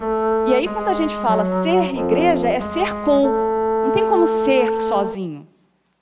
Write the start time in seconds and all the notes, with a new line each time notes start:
0.00 A3
0.64 G#3
1.27 F#3
1.94 F2
2.58 G#3
3.21 A3